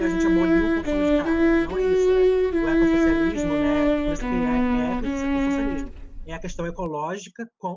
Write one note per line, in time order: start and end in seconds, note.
0.00 0.83 E4
0.85 1.24 D4
1.24 1.66 E4
1.70 2.52 F#4
2.52 3.34 E4
3.34 4.17 D4
4.20 5.03 B3
5.03 5.86 C#4